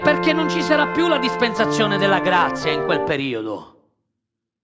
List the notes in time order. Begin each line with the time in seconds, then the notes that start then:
0.00 F3 F4 A4 C5
1.54 D3 D5
2.07 D4
2.36 C4
2.61 A#3 E4 G4
2.86 D4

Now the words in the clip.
Perché non ci sarà più la dispensazione della grazia in quel periodo.